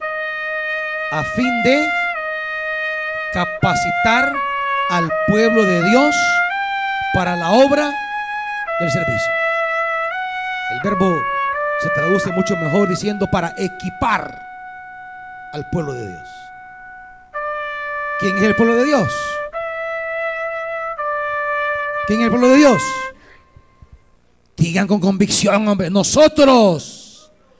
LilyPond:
\new Staff \with { instrumentName = "trumpet" } { \time 4/4 \tempo 4 = 83 dis''2 f''4 dis''4~ | dis''4 f''4 cis''4 dis''4 | f''4 g''4 gis''2 | e''2 fis''4 cis''4 |
d''4 e''4 fis''2~ | fis''1 | d''2. e''4~ | e''4 d''2 c''4 | }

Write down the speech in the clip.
A fin de capacitar al pueblo de Dios para la obra del servicio. El verbo se traduce mucho mejor diciendo para equipar al pueblo de Dios. ¿Quién es el pueblo de Dios? ¿Quién es el pueblo de Dios? Digan con convicción, hombre, nosotros.